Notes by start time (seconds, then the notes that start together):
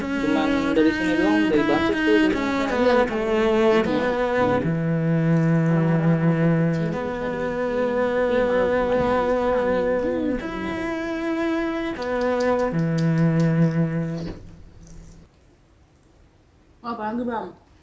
0.00 C#4
0.76 D#4
1.56 E4
1.92 D#4
2.33 C#4
2.69 B3
3.09 A3
3.85 B3
4.63 E3
6.92 B3
10.40 E4
11.96 B3
12.72 E3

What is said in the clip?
Cuman dari sini doang dari bansos tuh kayaknya. Apalagi lagi pandemi gini kan ya. Hmm. orang-orang rakyat kecil susah dibikin tapi malah hukumannya dikurangin. Eh nggak benar emang. Oh, apalagi bang?